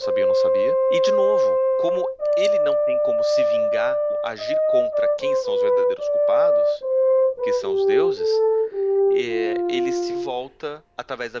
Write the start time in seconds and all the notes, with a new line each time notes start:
0.00 C5
2.19 D5
4.38 D#5
4.92 D5
5.20 C5
5.43 B4
5.98 D5
6.81 C5
7.37 B4
7.62 G4
8.16 A4
8.71 G4
9.25 F4